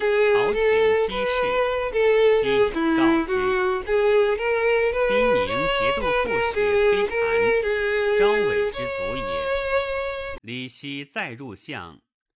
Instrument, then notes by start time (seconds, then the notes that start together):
violin
0.00 G#4
0.54 A4
1.10 B4
1.92 A4
2.44 G#4
2.74 E4
3.28 F#4
3.86 G#4
4.38 A#4
4.92 B4
5.46 C#5
6.00 B4
6.26 A#4
6.54 G#4
7.09 A#4
7.62 G#4
8.73 C#5